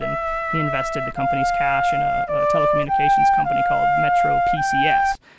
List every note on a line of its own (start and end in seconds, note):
0.00 1.14 E5
1.14 2.27 F5
2.27 2.84 D5
2.87 3.44 G5
3.44 4.56 F5
4.56 5.13 G5